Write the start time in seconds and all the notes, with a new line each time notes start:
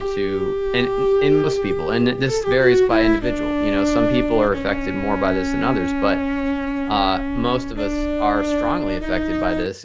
0.00 G4
2.27 A4
2.43 G4
2.59 F#4
2.90 E4
3.21 D4
4.52 C#4
7.75 D4
9.01 D#4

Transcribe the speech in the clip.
to and in most people and this varies by individual you know some people are affected more by this than others but uh, most of us are strongly affected by this